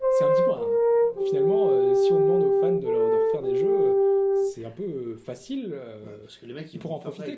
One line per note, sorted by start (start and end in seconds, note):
0.00 0.57 C5
0.57 1.13 A#4
1.16 2.84 G4
2.84 3.40 A4
3.42 4.55 G4